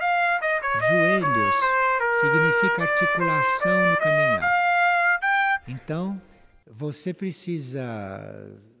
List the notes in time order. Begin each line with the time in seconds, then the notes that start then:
0.00 F5
0.41 D#5
0.62 C#5
0.80 D#5
1.21 C#5
1.61 C5
2.00 A#4
2.79 D5
3.20 C5
3.60 D5
3.99 D#5
4.41 F5
5.21 G5